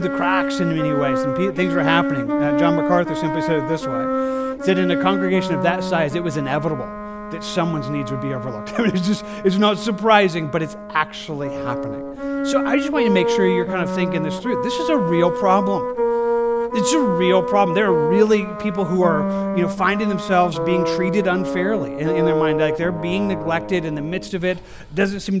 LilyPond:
\new Staff \with { instrumentName = "bassoon" } { \time 4/4 \tempo 4 = 79 cis'4 c'4 cis'4 d'4 | dis'4 c'4 cis'4 fis4 | gis1~ | gis2. cis4 |
cis'4 ais4 fis4 b4~ | b4 ais4 b4. ais8 | gis4 g4 gis4 e4 | cis4 dis4 gis,2 | }